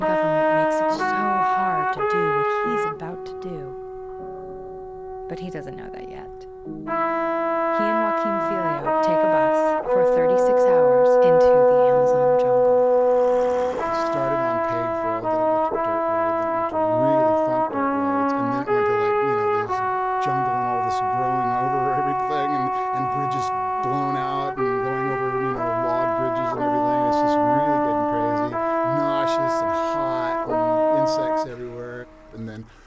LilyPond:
\new Staff \with { instrumentName = "trombone" } { \time 4/4 \tempo 4 = 61 dis'4 fis'4 gis'4 fis'4~ | fis'2. e'4~ | e'4 dis'4 b2~ | b2 e'4. dis'8 |
e'4 dis'4 cis'4 gis'4 | fis'1~ | fis'4 g'4 e'4 d'4~ | d'4 e'2 dis'4 | }